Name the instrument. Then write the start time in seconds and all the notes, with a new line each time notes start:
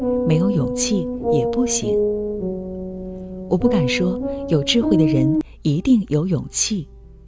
tuba
0.00 B3
1.23 A#3
1.82 G#3
2.39 F#3
3.61 B3
4.20 C#4
4.82 D#4